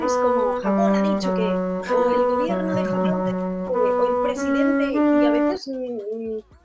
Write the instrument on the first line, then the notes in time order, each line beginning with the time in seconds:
bassoon
0.00 B3
0.62 G3
1.21 F#3
1.87 B3
2.47 F#3
3.72 B3
4.35 C#4
4.92 D4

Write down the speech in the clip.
Es como Japón ha dicho que, o el gobierno de Japón, ha dicho que, o el presidente, y a veces mm,